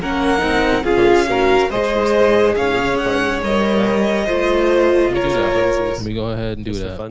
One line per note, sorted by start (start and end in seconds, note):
0.00 0.42 A#3
0.00 0.38 C#4
0.00 0.84 A#4
0.00 0.85 F#5
0.38 0.83 C4
0.38 0.81 D#4
0.83 1.69 C#4
0.83 1.27 F4
0.83 1.27 G#4
0.83 1.70 F5
1.28 1.71 F#4
1.28 1.69 A#4
1.69 2.55 G#3
1.69 3.42 G#4
1.69 2.55 C5
1.69 2.55 D#5
2.55 3.41 C#4
2.55 4.25 C#5
2.55 2.97 F5
2.97 3.40 F#5
3.42 4.28 G3
3.42 4.26 A#4
3.42 5.14 D#5
4.25 5.10 A3
4.25 5.97 F4
4.25 5.11 C5
5.10 5.96 A#3
5.10 6.01 A#4
5.10 6.00 C#5